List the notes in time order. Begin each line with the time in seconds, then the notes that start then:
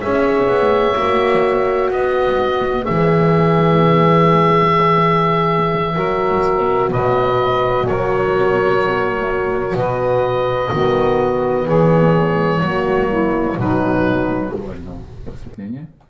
0.00 C#4 G#4 C#5 E5
0.46 B3
0.95 A#3 F#4
1.90 B3 B4 D#5
2.83 E3 G#4 E5
5.94 F#3 F#4 A#4
6.89 B2 B4 D#5
7.86 F#3 A#4 C#5
9.74 B2 B4 D#5
10.70 D#3 B3 F#4
11.65 E3 G#4 C#5
12.61 F#3 A#3 F#4
13.09 E4
13.57 B2 F#3 D#4 B4